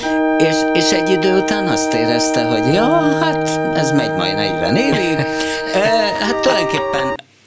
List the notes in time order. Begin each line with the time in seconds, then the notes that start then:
0.00 D#4 A#4 G5
2.70 D#3
4.49 D#4
5.83 A#5
6.24 G4 D#5
6.72 C#5